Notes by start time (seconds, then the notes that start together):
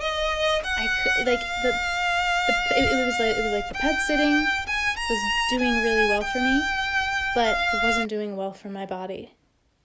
0.00 D#5
0.64 F#5
1.25 F5
3.73 G5
4.66 G#5
4.96 A#5
5.58 G#5
6.20 G5
7.43 F5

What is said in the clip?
I could like the the it, it was like it was like the pet sitting was doing really well for me, but it wasn't doing well for my body.